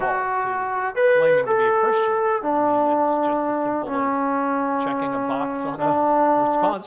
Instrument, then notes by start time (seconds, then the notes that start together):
trombone
0.00 F#4
0.95 B4
1.46 A4
2.42 D4
3.86 C#4
5.78 D4